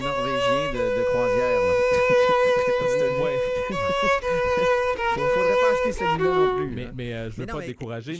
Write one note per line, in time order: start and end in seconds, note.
0.00 0.74 C#5
0.74 3.71 B4
3.71 4.21 C#5
4.21 4.96 B4
4.97 5.17 A#4
5.17 5.92 B4
5.97 6.18 A#4
6.18 6.68 F#4